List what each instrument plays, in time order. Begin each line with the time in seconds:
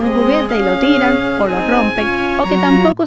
0.00 cello G#3, horn C4, viola G#4, oboe D#5
0.48 horn C#4, cello C#4, oboe F5
1.45 cello C4, horn D#4, oboe G#5
1.95 cello C#4, horn F4, viola C#5
2.42 cello F#3, horn F#4, oboe A#5
2.68 horn F4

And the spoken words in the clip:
un juguete y lo tiran o lo rompen o que tampoco